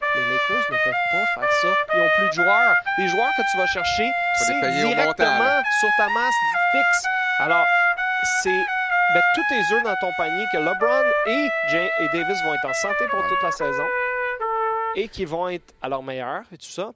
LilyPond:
\new Staff \with { instrumentName = "trumpet" } { \time 4/4 \tempo 4 = 128 d''4. dis''8 f''4 d''4 | dis''4 f''4 g''2 | f''2. g''4 | gis''4 ais''4 f''4 fis''4 |
f''4 fis''4 gis''8 fis''8 f''4 | gis''4 fis''2 d''4 | e''2 fis''4 e''8 d''8 | cis''4 b'4.~ b'16 a'4~ a'16 | }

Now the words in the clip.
Les Lakers ne peuvent pas faire ça. Ils n'ont plus de joueurs. Les joueurs que tu vas chercher, c'est directement sur ta masse fixe. Alors, c'est mettre tous tes œufs dans ton panier que LeBron et, et Davis vont être en santé pour toute la saison et qui vont être à leur meilleur et tout ça.